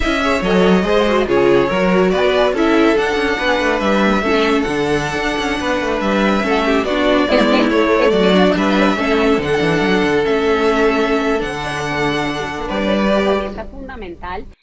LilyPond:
<<
  \new Staff \with { instrumentName = "violin" } { \time 4/4 \tempo 4 = 142 e''4 dis''2 cis''4~ | cis''4 d''4 e''4 fis''4~ | fis''4 e''2 fis''4~ | fis''2~ fis''16 e''4.~ e''16~ |
e''16 d''2 cis''4 d''8.~ | d''16 e''2 fis''4.~ fis''16~ | fis''16 e''2~ e''8. fis''4~ | fis''2 d''2 | }
  \new Staff \with { instrumentName = "violin" } { \time 4/4 dis''8 cis''4. c''4 gis'4 | ais'4 b'4 a'2 | b'2 a'2~ | a'4~ a'16 b'2 a'8 g'16~ |
g'16 fis'4 e'2 fis'8.~ | fis'16 b'4 a'2~ a'8.~ | a'1~ | a'2 b'2 | }
  \new Staff \with { instrumentName = "viola" } { \time 4/4 e'8 gis'8 a'4 gis'8 fis'8 f'4 | fis'2 e'4 d'4~ | d'2 cis'4 d'4~ | d'2.~ d'16 cis'8.~ |
cis'16 d'4 b4 a4. d'16~ | d'4~ d'16 cis'4 d'4.~ d'16~ | d'16 cis'2~ cis'8. d'4~ | d'2. g'4 | }
  \new Staff \with { instrumentName = "cello" } { \time 4/4 cis'4 fis4 gis4 cis4 | fis4 b4 cis'4 d'8 cis'8 | b8 a8 g4 a4 d4~ | d16 d'8 cis'8 b8 a8 g4 a8.~ |
a16 b4 gis4 a4 fis8.~ | fis16 g4 a4 d8 e8 fis8 d16~ | d16 a2~ a8. d4~ | d2 g2 | }
>>